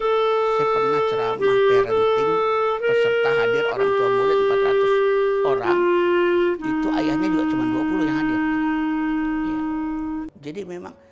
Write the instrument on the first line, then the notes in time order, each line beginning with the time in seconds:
clarinet
0.00 A4
1.39 G4
1.86 A4
2.80 A#4
3.76 G4
5.63 F4
6.58 D#4